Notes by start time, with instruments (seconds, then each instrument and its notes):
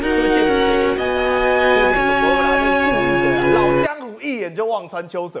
0.00 cello D#4, viola F#4, violin A#4 F#5
0.48 cello C#4
0.97 cello B3, violin D#5 G#5
1.93 cello C#4, violin C#5
2.91 cello C#3, viola F4
3.40 violin B4